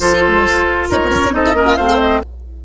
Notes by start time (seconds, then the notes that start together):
0.00 F3 F4 A4 C5
0.44 F4
0.89 D#4 A#4 C#5
1.09 C#4
1.31 C4 D#4 A4 D#5
1.53 A#3 C#4 A#4
1.76 A3 C4 C5 F5
1.99 D#5